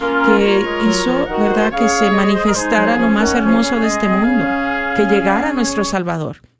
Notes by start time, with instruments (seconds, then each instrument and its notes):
0.00 bassoon A#3, clarinet C#4, oboe F4, flute A#4
0.39 clarinet F4, oboe A#4, flute C#5
0.64 bassoon G#3
0.84 bassoon F#3
1.06 bassoon F3
1.25 bassoon D#3, clarinet F#4, flute F#5
1.50 oboe C5
1.70 bassoon C#3, clarinet G#4, oboe C#5, flute F5
2.11 bassoon G#3, flute D#5
2.34 oboe C5
2.46 oboe A#4
2.54 clarinet D#4, oboe G#4, flute C5
2.76 bassoon F#3
2.96 bassoon F3, clarinet C#4, flute C#5
3.17 bassoon D#3, oboe F#4
3.43 bassoon F3, oboe G#4
3.61 bassoon C#3
3.83 bassoon G#3, flute D#5
4.04 clarinet C4
4.23 bassoon C#3, clarinet C#4, flute F5
5.52 flute C#5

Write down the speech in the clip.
que hizo, ¿verdad?, que se manifestara lo más hermoso de este mundo, que llegara nuestro Salvador.